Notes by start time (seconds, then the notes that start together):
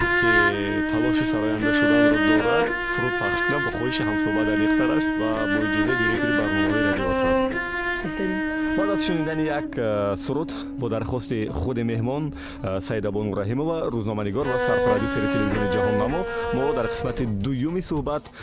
0.00 F4
0.51 D#4
1.61 D4
2.14 D#4
2.39 A#3
2.67 F4
3.72 D#4
5.36 D4
5.61 D#4
5.88 F4
6.18 D4
6.43 D#4
6.70 D4
6.97 C4
7.52 F4
8.04 D#4
9.64 C#4
14.44 B3
14.97 C#4
15.56 B3
16.10 A#3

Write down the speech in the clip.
ки талоши сароянда шуданро дорад. Суруд пахш кунам бо хоҳиши ҳамсӯҳбат аниқтараш ва бо иҷозаи директори барномаҳои радиоватан баъд аз шунидани як э, суруд бо дархости худи меҳмон э, саидабону раҳимова рӯзноманигор ва сарпродюсери телевизиони ҷаҳоннамо мо дар қисмати дуюми суҳбат